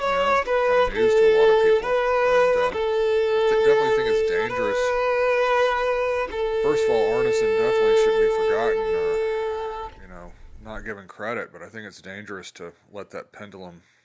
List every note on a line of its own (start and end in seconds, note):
0.00 0.45 C#5
0.45 0.90 B4
0.94 1.82 A4
1.82 2.72 B4
2.72 4.49 A4
4.49 6.28 B4
6.31 9.89 A4